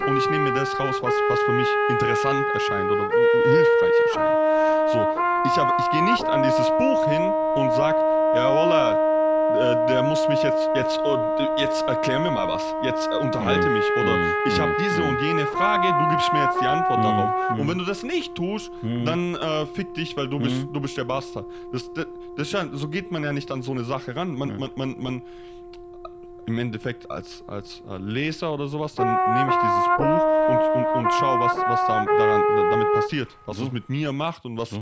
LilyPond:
\new Staff \with { instrumentName = "trombone" } { \time 4/4 \tempo 4 = 58 g'4 gis'2 ais'4 | dis'4 f'4 dis'2~ | dis'1~ | dis'4 gis'2 f'4 |
fis'4 f'2.~ | f'1~ | f'1 | fis'8 f'8 dis'4 f'8 fis'8 gis'4 | }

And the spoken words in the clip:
Und ich nehme mir das raus, was, was für mich interessant erscheint oder hilfreich erscheint. So, ich, hab, ich gehe nicht an dieses Buch hin und sag, ja, voila, der muss mich jetzt, jetzt, oh, jetzt erklär mir mal was, jetzt äh, unterhalte mm, mich oder? Mm, ich habe mm, diese mm. und jene Frage, du gibst mir jetzt die Antwort mm, darauf. Und wenn du das nicht tust, dann äh, fick dich, weil du bist, du bist der Bastard. Das, das, das ja, so geht man ja nicht an so eine Sache ran. Man, man, man, man im Endeffekt als, als äh, Leser oder sowas, dann nehme ich dieses Buch und, und, und schaue, was, was da, daran, damit passiert, was es mit mir macht und was,